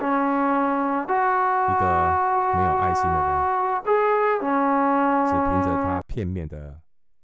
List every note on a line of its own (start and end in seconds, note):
0.00 1.08 C#4
1.08 3.83 F#4
3.86 4.40 G#4
4.40 6.02 C#4